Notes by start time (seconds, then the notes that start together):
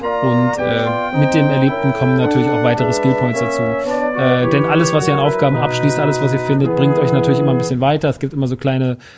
0.00 A#3 F4 D5 A#5
0.57 B3 G4 G5
0.85 F4
1.11 C4 D#4 C5
1.66 C#4 E4 A#4
1.92 A4
2.20 D4 F#5
2.76 G#3 B4 E5
3.32 A#3 C#4 C#5
3.84 B3 D4 D5
4.13 F#4 B4
4.41 E3 G4 C#5
4.97 F#3 F#4 A#4
5.23 E4 B4
5.50 B2 D#4 F#4
6.60 E3 B3 E4 G#4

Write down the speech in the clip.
Und äh, mit dem Erlebten kommen natürlich auch weitere Skillpoints dazu. Äh, denn alles, was ihr an Aufgaben abschließt, alles, was ihr findet, bringt euch natürlich immer ein bisschen weiter. Es gibt immer so kleine